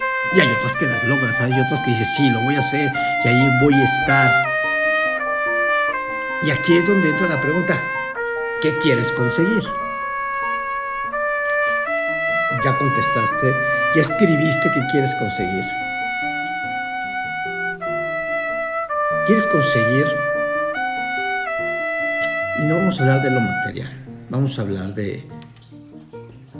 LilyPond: \new Staff \with { instrumentName = "trumpet" } { \time 4/4 \tempo 4 = 81 c''4 d''4 g''2 | f''4 g''8 f''8 dis''4 d''4 | c''2. ais'4~ | ais'4 cis''2 d''4 |
e''4 cis''4 d''4 e''4 | fis''1 | e''4. d''2~ d''8 | fis''4 e''2 fis''4 | }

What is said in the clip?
Y hay otras que las logras, hay otras que dices, sí, lo voy a hacer y ahí voy a estar. Y aquí es donde entra la pregunta, ¿qué quieres conseguir? Ya contestaste, ya escribiste qué quieres conseguir. ¿Quieres conseguir y no vamos a hablar de lo material, vamos a hablar de,